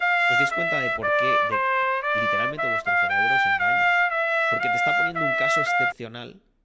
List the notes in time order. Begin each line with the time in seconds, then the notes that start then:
0.00 F5
0.50 E5
1.02 D5
1.51 C5
2.02 D5
2.57 E5
2.85 F5
3.09 G5
3.59 F5
4.10 E5
4.60 F5
5.14 E5
5.65 F5